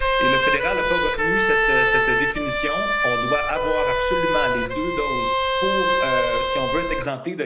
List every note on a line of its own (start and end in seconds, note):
0.00 0.59 C5
0.59 1.17 B4
1.17 2.34 A4
2.35 3.52 D5
3.54 4.68 B4
4.68 7.04 C5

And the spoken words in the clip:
Et le fédéral n'a pas retenu cette, euh, cette définition. On doit avoir absolument les deux doses pour, euh, si on veut être exempté de